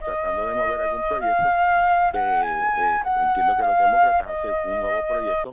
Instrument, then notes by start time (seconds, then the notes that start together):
flute
0.00 D#5
1.20 F5
2.12 F#5
2.42 G#5
3.03 F#5
3.61 F5
4.25 D#5